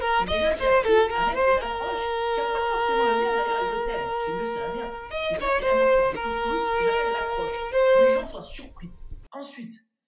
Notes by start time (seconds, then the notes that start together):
0.00 A#4
0.27 D#5
0.59 C5
0.83 A4
1.10 A#4
1.34 C5
1.61 A#4
5.10 D#5
5.40 C#5
5.61 C5
6.15 A#4
7.71 C5